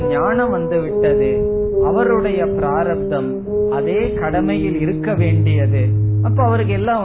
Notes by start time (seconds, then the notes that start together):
0.00 B3
0.86 G#3
1.71 G3
3.45 G#3
4.28 D#3
5.15 G#2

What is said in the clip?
ஞானம் வந்து விட்டது. அவருடைய பிராரப்தம் அதே கடமையில் இருக்க வேண்டியது. அப்ப அவருக்கு எல்லாம்